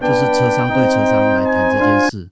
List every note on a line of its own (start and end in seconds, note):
0.00 0.71 B3
0.00 0.68 D4
0.00 0.71 B4
0.00 1.42 G5
0.68 1.78 C4
0.68 1.74 D#4
0.68 2.09 C5
1.43 2.09 G#5
1.78 2.09 D4
1.78 2.09 F4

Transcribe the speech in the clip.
就是车商对车商来谈这件事。